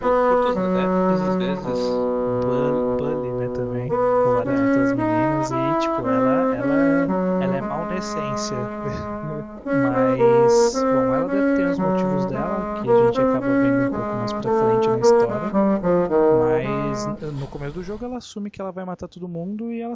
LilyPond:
\new Staff \with { instrumentName = "bassoon" } { \time 4/4 \tempo 4 = 112 b4 fis2 b,4~ | b,2.~ b,16 b8.~ | b16 cis'4 dis'4 e'4 c'8.~ | c'16 cis'4 fis4 gis4.~ gis16~ |
gis2 cis'8 c'8 ais4 | c'4 cis'4 fis4 gis4 | ais8 c'8 cis'4 gis4 a4 | ais8 gis8 g8 f8 dis4 gis4 | }